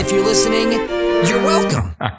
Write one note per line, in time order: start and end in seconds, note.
0.00 0.43 C3
0.00 0.86 D#4
0.00 0.67 G4
0.00 0.87 C5
0.43 0.86 C4
0.68 0.88 A4
0.86 1.07 A#3
0.86 1.30 F4
0.86 1.71 A#4
0.86 1.29 D5
1.12 1.30 A3
1.29 1.71 G3
1.29 1.71 G4
1.29 1.71 D#5